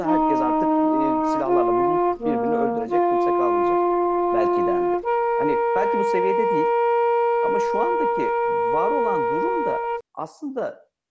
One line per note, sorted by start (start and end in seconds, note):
0.00 1.43 D#4
1.43 2.14 F4
2.16 2.86 A#3
2.86 5.01 F4
5.02 10.01 A#4